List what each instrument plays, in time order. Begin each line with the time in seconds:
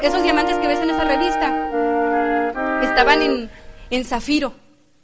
0.00 bassoon D4, clarinet F4, oboe A#4, flute F5
0.82 bassoon D#4, clarinet D#4, flute G5
1.69 bassoon A#3, clarinet D4, flute F5
2.11 oboe G#4
2.53 bassoon C4, clarinet D#4, oboe G4, flute D#5
2.94 bassoon A#3, clarinet G4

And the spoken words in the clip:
Esos diamantes que ves en esa revista estaban en, en zafiro